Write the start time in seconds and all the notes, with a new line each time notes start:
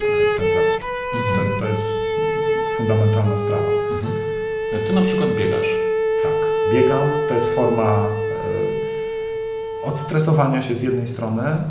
0.00 G#4
0.39 A4
0.80 B4
1.63 A4
3.24 G#4
4.03 A4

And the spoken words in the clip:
ten zawód. Mhm. To, to jest fundamentalna sprawa. Mhm. Ty na przykład biegasz. Tak, biegam. To jest forma e, odstresowania się z jednej strony,